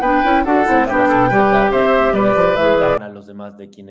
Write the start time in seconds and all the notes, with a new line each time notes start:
0.00 B3 D4 B4 G5
0.24 C#4 E4
0.44 D4 F#4 A4 F#5
0.64 C4 E4
0.88 B3 D4 G4 G5
1.08 A4
1.28 G3 G4 B4
1.71 C4 C5 E5
2.12 G3 B4 D5
2.35 F3
2.55 E3 G#4 E5
2.79 D5